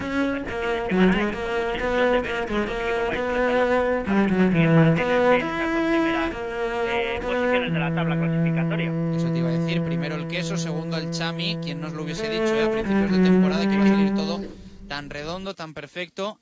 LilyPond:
\new Staff \with { instrumentName = "cello" } { \time 4/4 \tempo 4 = 133 cis'4 ais4 fis8 gis8 ais4 | b4 ais8 gis8 ais4 b4~ | b4 g8 fis8 e4 b4 | e'2 ais2 |
b4 e2.~ | e1~ | e2. a4~ | a8 g8 fis4 g2 | }